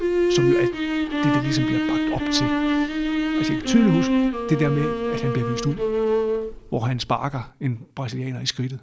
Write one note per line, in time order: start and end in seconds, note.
0.00 0.72 F4
0.72 1.08 D#4
1.11 1.43 D4
1.43 2.15 D#4
2.19 2.88 D4
2.88 3.60 D#4
3.64 4.32 C4
4.32 5.76 A#3
5.77 6.49 A3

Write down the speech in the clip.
som jo er det, der ligesom bliver bagt op til. Altså jeg kan tydeligt huske det der med, at han bliver vist ud, hvor han sparker en brasilianer i skridtet.